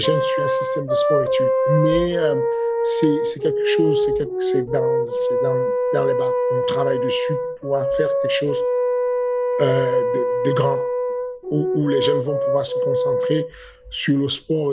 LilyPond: \new Staff \with { instrumentName = "horn" } { \time 4/4 \tempo 4 = 142 c''2 d''4 c''4~ | c''4 ais'2. | gis'2 fis'4 ais'4 | b'1~ |
b'2 cis''2 | b'1~ | b'2. fis'4 | b'4 cis''4 b'2 | }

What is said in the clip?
jeunes sur un système de sport-études. Mais euh, c'est quelque chose, c'est dans, dans, dans les bacs. On travaille dessus pour pouvoir faire quelque chose euh, de, grand où, où, les jeunes vont pouvoir se concentrer sur le sport